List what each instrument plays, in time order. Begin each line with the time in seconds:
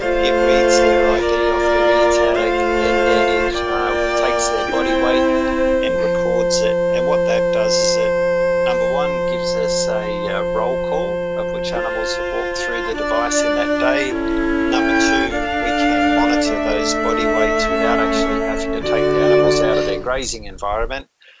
0.00 cello A3, viola F4, violin C5 F5
1.17 cello A#3, violin A#4 D5
2.35 cello A3, violin C5 F5
3.50 cello A#3, violin D5 G5
4.70 cello C4, viola E4, violin C5
5.88 cello F3, viola F4, violin A5
11.75 cello F4
12.92 cello D4, violin D5
14.11 cello C#4, viola E4, violin A4
14.71 violin G5
15.30 cello D4, viola D4, violin F5
16.45 cello A3, violin E5
17.67 viola C#4
18.82 cello D3, viola F#4, violin D5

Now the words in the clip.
it reads their ID off their ear tag and then it uh, takes their body weight and records it. And what that does is it, number one, gives us a uh, roll call of which animals have walked through the device in that day. Number two, we can monitor those body weights without actually having to take the animals out of their grazing environment.